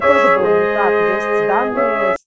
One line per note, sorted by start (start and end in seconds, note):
0.00 0.41 C#4
0.00 2.16 G#4
0.00 0.42 C#5
0.00 0.40 E5
0.41 1.71 G#3
0.41 1.72 C5
0.41 1.74 D#5
1.73 2.16 C#4
1.73 2.16 C#5
1.73 2.16 E5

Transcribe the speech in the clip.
тоже было не так. Есть данные